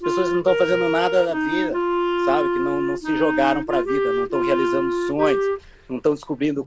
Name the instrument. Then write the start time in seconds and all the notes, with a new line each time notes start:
clarinet
0.00 F4
0.44 A#4
1.29 D#4
1.71 F4
3.00 D#4
3.66 F4
3.84 G4
4.29 F4
5.15 G4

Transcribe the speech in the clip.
pessoas que não estão fazendo nada da vida, sabe? Que não, não se jogaram para a vida, não estão realizando sonhos, não estão descobrindo